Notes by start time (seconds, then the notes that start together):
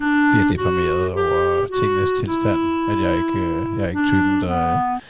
0.00 D4
0.55 F#4
1.13 G4
1.68 F#4
2.24 E4
3.91 D4
4.46 B3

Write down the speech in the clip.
bliver deprimeret over tingenes tilstand. At jeg ikke øh, jeg er ikke typen, der, øh,